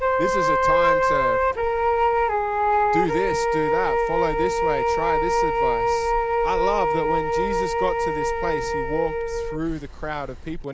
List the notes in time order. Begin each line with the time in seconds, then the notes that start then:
0.00 C5
1.56 A#4
2.29 G#4
3.08 A#4